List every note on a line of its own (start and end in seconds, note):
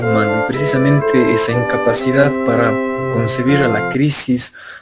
0.00 0.49 A3
0.00 0.26 C4
0.00 0.51 C5
0.00 0.51 F5
0.26 0.51 D4
0.52 1.00 G#3
0.52 1.50 E4
0.52 0.99 B4
0.52 0.75 E5
0.75 0.99 D5
0.99 1.49 A3
0.99 1.49 A4
0.99 1.48 C5
1.48 1.98 B3
1.48 2.00 D4
1.48 3.45 G4
1.48 1.97 D5
1.98 2.97 C4
1.98 3.95 C4
1.98 3.47 E5
2.97 3.46 C3
3.45 3.95 F3
3.45 3.94 A4
3.45 3.95 F5